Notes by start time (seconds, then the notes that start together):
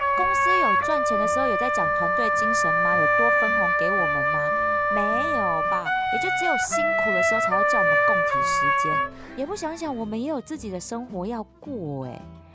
0.00 C#5
0.81 D5
5.85 F#5
6.71 E5
7.50 D5
8.30 C#5